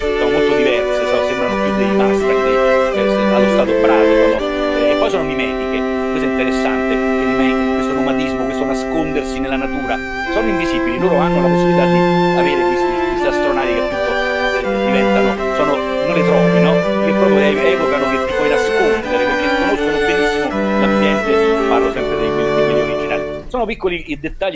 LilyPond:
<<
  \new Staff \with { instrumentName = "violin" } { \time 4/4 \tempo 4 = 82 d''2. e''4 | d''4 c''4 d''4 e''4~ | e''1~ | e''4 g''2 a''4~ |
a''2. g''4 | f''4 e''8 d''2~ d''8 | e''4 fis''4 g''4 fis''4 | e''2 d''2 | }
  \new Staff \with { instrumentName = "violin" } { \time 4/4 a'4 b'2 c''4 | b'4 a'4 g'2~ | g'1~ | g'2 c''2~ |
c''2 d''2 | b'4 c''2 b'4 | c''2 b'4 a'4 | b'4 a'8 g'8 fis'2 | }
  \new Staff \with { instrumentName = "viola" } { \time 4/4 fis'2 g'2~ | g'8 fis'16 f'16 e'4 d'4 c'4~ | c'1~ | c'2 e'4 f'4~ |
f'2. g'4~ | g'2 a'4 g'4~ | g'4 a'4 d'2~ | d'4 cis'4 a2 | }
  \new Staff \with { instrumentName = "cello" } { \time 4/4 d'4 b4 g4 c'4 | g4 a4 b4 c'4~ | c'1~ | c'2. f4~ |
f4 f'8 e'8 d'8 c'8 b4 | g4 c'4 f4 g4 | c'4 b8 a8 b8 cis'8 d'4 | g4 a4 d2 | }
>>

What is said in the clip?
sono molto diverse, so, sembrano più dei Mustang, dei, allo stato brado, sono eh, e poi sono mimetiche. Questo è interessante, rimane, questo nomadismo, questo nascondersi nella natura, sono invisibili, loro hanno la possibilità di avere questi, queste astronavi che appunto eh, eh diventano, sono, non le trovi, no? Perché proprio evocano che ti puoi nascondere, perché conoscono benissimo l'ambiente parlo sempre di quelli, di quelli, originali. Sono piccoli dettagli